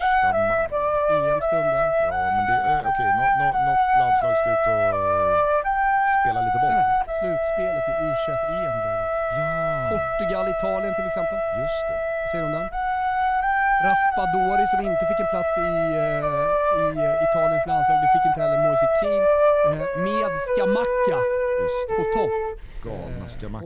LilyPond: \new Staff \with { instrumentName = "flute" } { \time 4/4 \tempo 4 = 85 fis''8 e''8 d''4 e''4 fis''4 | g''4 fis''4 e''4 d''4 | g''4 fis''4 e''2~ | e''1~ |
e''2 fis''4 g''4 | fis''4 e''2 d''4 | e''4 fis''4 e''4 d''4 | cis''4 b'2 a'4 | }